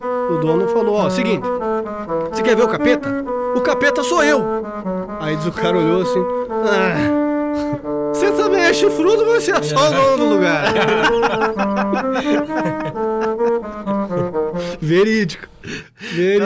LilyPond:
\new Staff \with { instrumentName = "bassoon" } { \time 4/4 \tempo 4 = 130 b4 ais4 fis4 b8 a8 | gis8 e8 a4 d'8 cis'8 b4~ | b4 a4 gis8 fis8 gis4 | a4 b4 a4 d'4~ |
d'4 d2.~ | d2 d'4 a4 | ais8 a8 g4 c'8 d'8 dis'4 | a4 ais8 gis8 g8 f8 dis8 f8 | }